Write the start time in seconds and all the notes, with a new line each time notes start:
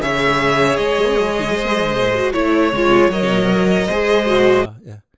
0.00 C#3 G#4 C#5 E5
0.76 G#3 D#5
1.54 C5
2.14 F#4
2.32 A3 E4 C#5
2.73 G#3 F4
3.10 F#3 A#4 D#5
3.87 G#3 G#4 C5
4.25 F#4